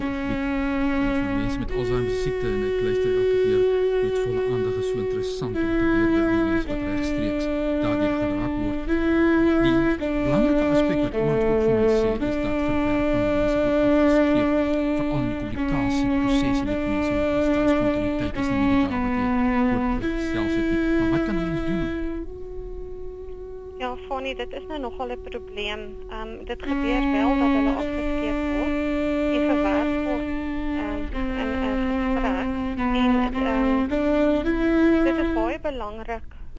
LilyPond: \new Staff \with { instrumentName = "viola" } { \time 4/4 \tempo 4 = 54 cis'4. fis'2~ fis'8~ | fis'4 e'4 d'2 | e'4 d'4 a4 d'4~ | d'2 cis'4 d'4~ |
d'8 cis'8 b4 e'2 | fis'1 | cis'4 d'2. | c'4. b8 c'8 d'8 e'4 | }